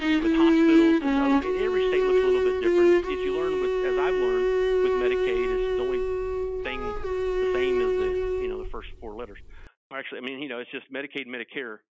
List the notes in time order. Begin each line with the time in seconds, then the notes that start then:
0.00 D#4
0.22 E4
1.01 C#4
1.42 F#4
2.62 F4
3.03 F#4
6.64 G#4
7.03 F#4